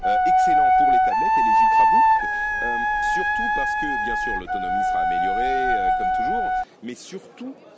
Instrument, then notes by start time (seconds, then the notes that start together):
flute
0.00 F#5
1.10 A5
2.18 G#5
4.46 F#5